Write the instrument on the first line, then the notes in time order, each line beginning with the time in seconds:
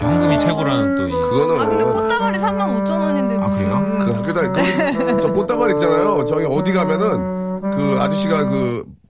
bassoon
0.00 D4
0.55 C#4
1.09 B3
1.60 A3
2.18 G3
4.39 F#3
4.91 E3
5.48 D3
6.54 F#3
7.60 G3